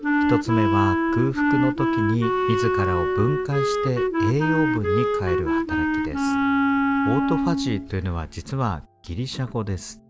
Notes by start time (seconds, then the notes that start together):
0.00 D4
0.45 E4
1.32 D4
1.74 E4
2.18 F#4
3.48 G#4
3.92 F#4
4.10 E4
4.37 D#4
4.80 G#4
5.23 F#4
5.42 E4
5.65 D#4
6.11 C#4